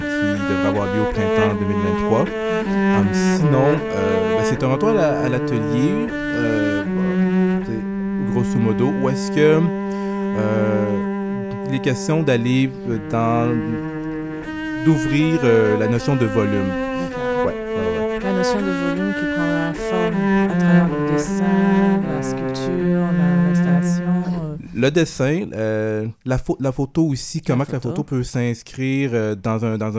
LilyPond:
\new Staff \with { instrumentName = "cello" } { \time 4/4 \tempo 4 = 79 d'8 cis'8 b8 a8 gis4 a8 g8 | fis8 d8 a4 d2 | d'4 fis4 g2~ | g1~ |
g4 dis2 dis'4 | b4 c'4. b8 a4 | b8 cis'8 d'4 a8 g8 f8 d8 | g4 c4 f2 | }